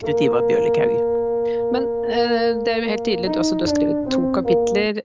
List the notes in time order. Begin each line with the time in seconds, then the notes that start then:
0.02 A#3
3.25 D#4
3.65 D4
4.06 C4
4.44 A#3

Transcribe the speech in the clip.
Knut Ivar Bjørlik men eh, det er jo helt tydelig, du, altså, du har skrevet to kapitler.